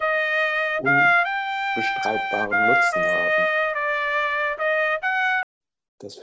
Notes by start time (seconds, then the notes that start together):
0.00 D#5
0.84 F5
1.24 G5
2.50 F5
2.91 D#5
3.74 D5
4.58 D#5
5.02 F#5